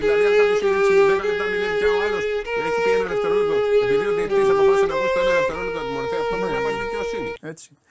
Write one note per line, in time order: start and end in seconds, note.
0.01 0.61 G#4
0.61 1.21 G4
1.21 2.44 G#4
2.44 3.06 A#4
3.08 4.29 G#4
4.29 4.89 G4
4.89 5.50 C5
5.53 7.36 A#4